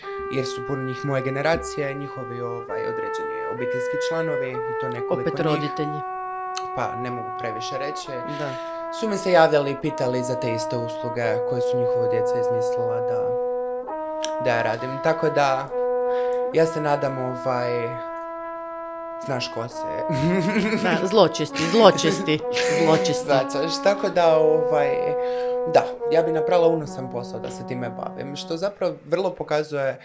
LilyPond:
\new Staff \with { instrumentName = "trombone" } { \time 4/4 \tempo 4 = 67 g'2. a'4 | b'4 a'8 g'8 fis'2~ | fis'4 e'2 dis'4~ | dis'8 b2. dis'8~ |
dis'8 e'4 b4 e'4.~ | e'2 dis'4 e'4 | cis'4 b4 cis'4 b4~ | b4 ais4 fis2 | }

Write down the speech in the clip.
jer su puno njih moje generacije, njihovi ovaj, određeni obiteljski članovi i to nekoliko Opet njih, roditelji. pa ne mogu previše reći. Da. su mi se javljali i pitali za te iste usluge koje su njihova djeca izmislila da, da ja radim. Tako da, ja se nadam ovaj... Znaš ko se... Da, zločesti, zločesti, zločesti. Značaš, tako da, ovaj... Da, ja bi napravila unosan posao da se time bavim, što zapravo vrlo pokazuje